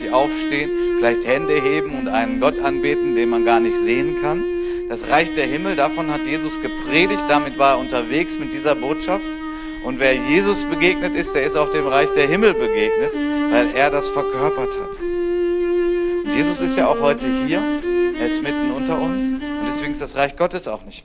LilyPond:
\new Staff \with { instrumentName = "viola" } { \time 4/4 \tempo 4 = 96 dis'4 f'4 g'4 c'4 | f'1 | dis'2. d'4 | dis'1 |
d'2 g'2 | a'4 d'4 g'2 | f'2 d'8 c'8 ais8 c'8 | d'8 f'8 dis'8 d'8 c'4 d'4 | }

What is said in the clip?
die aufstehen, vielleicht Hände heben und einen Gott anbeten, den man gar nicht sehen kann. Das Reich der Himmel, davon hat Jesus gepredigt, damit war er unterwegs mit dieser Botschaft. Und wer Jesus begegnet ist, der ist auch dem Reich der Himmel begegnet, weil er das verkörpert hat. Und Jesus ist ja auch heute hier, er ist mitten unter uns und deswegen ist das Reich Gottes auch nicht